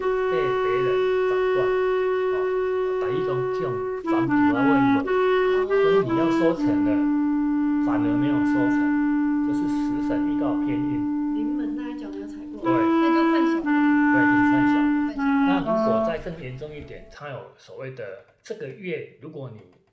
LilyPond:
\new Staff \with { instrumentName = "clarinet" } { \time 4/4 \tempo 4 = 119 fis'1~ | fis'1 | e'8 d'8 cis'4 fis'4~ fis'16 g'8. | e'4 d'2.~ |
d'1~ | d'1~ | d'4 e'2 d'4~ | d'2 cis'4 a4 | }